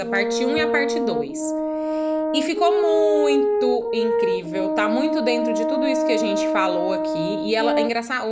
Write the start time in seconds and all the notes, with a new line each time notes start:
0.00 A#3
1.27 D#4
2.53 G#4
3.80 A#4
4.42 D#4
7.58 D4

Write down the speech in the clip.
a parte 1 e a parte 2. E ficou muito incrível, tá muito dentro de tudo isso que a gente falou aqui. E ela, é engraçado,